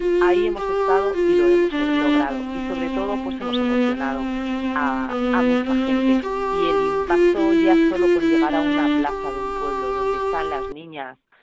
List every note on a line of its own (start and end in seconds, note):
0.00 0.55 F4
0.57 1.13 G4
1.13 1.70 F4
1.71 2.26 D4
2.26 3.39 C4
3.41 3.95 B3
3.95 5.08 C4
5.09 5.64 B3
5.64 6.21 C4
6.22 7.07 G4
7.08 7.36 F4
7.36 7.92 E4
7.95 8.20 F4
8.20 8.48 E4
8.48 9.05 D4
9.07 10.72 G4